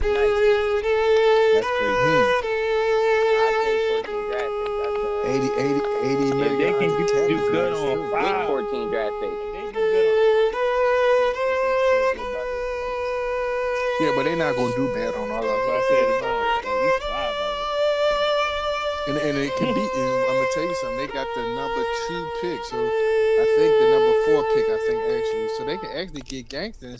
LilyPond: \new Staff \with { instrumentName = "violin" } { \time 4/4 \tempo 4 = 74 gis'4 a'4 b'4 a'4~ | a'4 gis'2.~ | gis'1 | a'4 b'4 c''4 b'4~ |
b'2. c''4 | ais'8 c''8 d''2. | c''2 ais'2 | a'1 | }